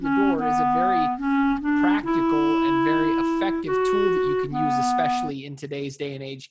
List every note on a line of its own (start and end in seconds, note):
0.00 0.37 C#4
0.37 1.18 B3
1.18 1.59 C#4
1.60 2.01 D4
2.03 3.64 E4
3.64 4.46 F#4
4.50 5.31 B3